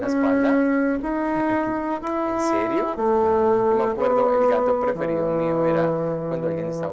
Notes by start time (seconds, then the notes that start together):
0.00 C#4
1.02 D#4
2.01 E4
2.96 A3
3.96 B3
4.94 E3